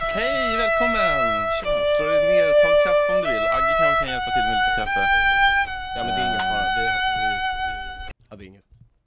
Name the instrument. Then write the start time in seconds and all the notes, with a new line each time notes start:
violin
0.00 E5
1.64 D5
3.24 E5
4.07 F#5
4.85 G5
5.66 F#5